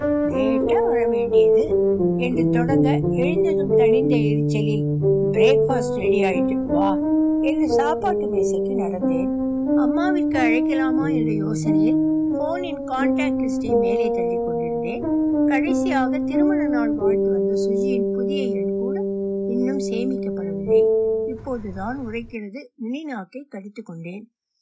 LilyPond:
\new Staff \with { instrumentName = "tuba" } { \time 4/4 \tempo 4 = 90 d'8 c'8 ais4 a8 g8 f8 e8 | d8 f8 g8 a8 d4. g8 | a8 b8 g8 c'8 d'8 dis'4 ais8 | gis8 g4 c'4 d'4 dis'8~ |
dis'8 dis4 dis'4 cis'4 c'8~ | c'8 ais2 dis'8 d'8 c'8~ | c'8 d'4 g2~ g8~ | g2. a4 | }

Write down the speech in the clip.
லேட்டா வர வேண்டியது என்று தொடங்க எழுந்ததும் தணிந்த எரிச்சலில் பிரேக்ஃபாஸ்ட் ரெடி ஆயிட்டு வா என்று சாப்பாட்டு மேசைக்கு நடந்தேன். அம்மாவிற்கு அழைக்கலாமா? என்ற யோசனையில் போனின் கான்டாக்ட் லிஸ்டை மேலே தள்ளி கொண்டிருந்தேன். கடைசியாக திருமண நாள் வாழ்த்து வந்த சுஜியின் புதிய எண் கூட இன்னும் சேமிக்கப்படவில்லை. இப்போதுதான் உரைக்கிறது நுனிநாக்கை கடித்து கொண்டேன்.